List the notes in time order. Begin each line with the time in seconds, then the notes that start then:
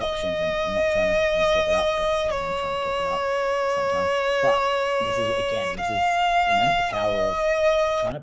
0.00 D#5
2.30 C#5
5.77 F5
6.92 D#5